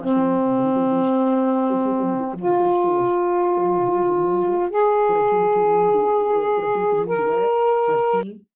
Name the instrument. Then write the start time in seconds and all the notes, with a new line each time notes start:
saxophone
0.00 C4
2.38 F4
4.70 G#4
7.06 A#4